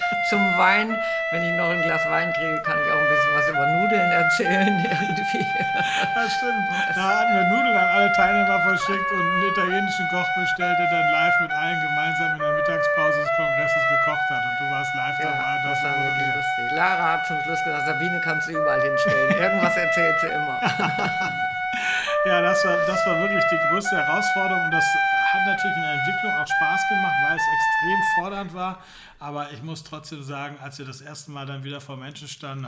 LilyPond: \new Staff \with { instrumentName = "trumpet" } { \time 4/4 \tempo 4 = 68 f''4 e''2 d''4 | f''4 g''2. | f''2 cis''4 fis''4 | f''4 fis''4 d''4 e''4 |
fis''1~ | fis''4 d''4 e''4 fis''4~ | fis''4 d''4 e''4 fis''4 | g''4 fis''4 g''4 a''4 | }